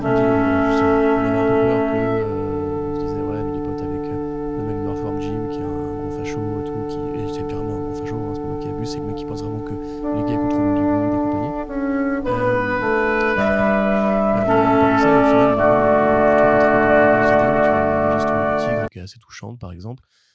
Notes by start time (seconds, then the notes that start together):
0.00 A3 C#4 A4 E5
2.22 D3 D4 F#5
10.01 D4
11.67 C#4
12.23 B3 B4
12.80 A3
13.35 G3 E5
14.46 A3 C#4 A4
15.00 D5
15.54 D3 A3 F#4